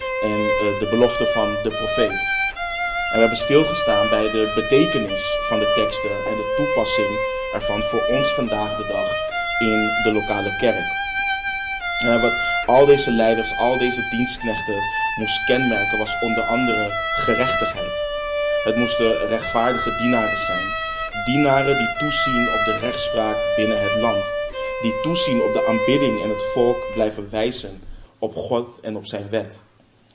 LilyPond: \new Staff \with { instrumentName = "violin" } { \time 4/4 \tempo 4 = 71 c''4 d''4 dis''8 g''8 f''4 | d''4 dis''4 d''4 c''4~ | c''4 d''4 dis''4 f''4 | g''2 f''4 g''4~ |
g''4 a''4 g''4 f''4 | e''4 d''2 e''4~ | e''4 f''4 e''4 d''4~ | d''4 c''2. | }